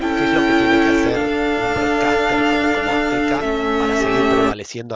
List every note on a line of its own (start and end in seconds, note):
0.00 1.12 C#4
0.00 1.13 E4
0.00 3.98 A4
0.00 1.14 G5
1.12 3.38 D4
1.12 3.40 D4
1.12 3.40 F5
3.40 4.52 A3
3.40 4.52 C#4
3.40 4.52 E5
3.98 4.52 G4